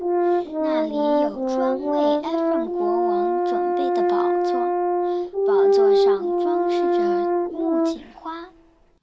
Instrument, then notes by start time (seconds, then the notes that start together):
horn
0.00 F4
0.45 D#4
0.88 D4
1.34 C4
1.78 D4
2.22 E4
2.66 F4
5.33 G4
6.18 F4
7.53 E4